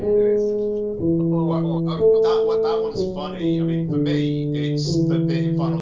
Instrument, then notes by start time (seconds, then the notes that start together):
tuba
0.00 G#3
0.99 E3
1.98 A3
2.95 F#3
3.39 E3
3.88 D3
4.87 E3